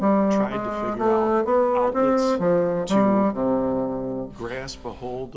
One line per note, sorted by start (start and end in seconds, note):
0.00 0.48 G3
0.49 0.97 G#3
0.98 1.44 A3
1.44 1.92 B3
1.93 2.39 C4
2.39 2.86 F3
2.89 3.33 G3
3.33 4.28 C3